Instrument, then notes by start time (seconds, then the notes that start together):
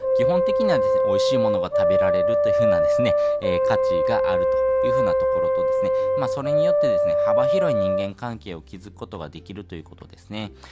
horn
0.00 C5
1.71 D5
3.42 C5
6.43 D5